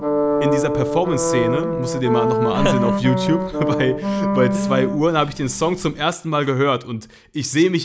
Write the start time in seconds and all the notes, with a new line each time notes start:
0.00 D3
1.02 E3
2.02 A3
2.53 G3
3.02 F#3
3.50 D3
4.00 G3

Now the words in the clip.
in dieser Performance-Szene, musst du dir mal nochmal ansehen auf YouTube, bei, bei 2 Uhr, habe ich den Song zum ersten Mal gehört und ich sehe mich